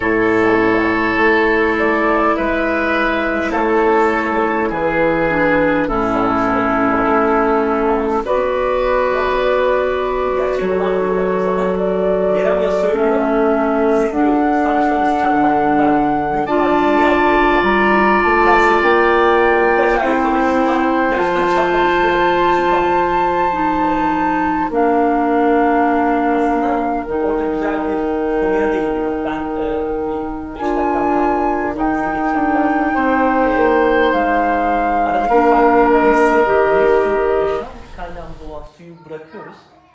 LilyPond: <<
  \new Staff \with { instrumentName = "flute" } { \time 4/4 \tempo 4 = 51 cis''4. d''8 e''4 cis''4 | b'4 a'2 d''4~ | d''4 cis''4 d''4 e''4 | fis''2 a''4 ais''8 a''8 |
g''2 a''2~ | a''4 f''2 g''4~ | g''2 gis''4 g''4~ | g''4 f''4. dis''4. | }
  \new Staff \with { instrumentName = "oboe" } { \time 4/4 a'2 b'4 a'4 | gis'4 e'2 b'4~ | b'4 a'2.~ | a'2 d''2~ |
d''4 c''2.~ | c''4 ais'2.~ | ais'1 | c''2 ais'2 | }
  \new Staff \with { instrumentName = "clarinet" } { \time 4/4 e'1~ | e'8 d'8 cis'2 fis'4~ | fis'2. cis'4 | d'2 f'2~ |
f'4 e'4 f'2 | dis'4 d'2 dis'4~ | dis'2 f'4 dis'4~ | dis'2 d'4 g'4 | }
  \new Staff \with { instrumentName = "bassoon" } { \time 4/4 a,4 a4 gis4 a4 | e4 a,4 a4 b4~ | b4 fis2 a4 | d'4 d4 d'4 g8 a8 |
ais4 c'4 f2~ | f4 ais2 dis4~ | dis2 d'4 dis'8 d'8 | c'8 ais8 gis4 ais4 dis4 | }
>>